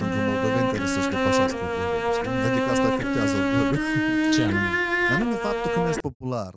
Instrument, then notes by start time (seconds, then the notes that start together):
cello
0.00 C4
0.78 C#4
1.12 C4
1.50 A#3
2.25 C4
3.02 C#4
3.74 D#4
4.52 F4
5.21 A#3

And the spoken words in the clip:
încă moldoveni care să-și depășească orgoliile, știi? Adică asta afectează orgoliul. Ce anume? Anume faptul că nu ești popular.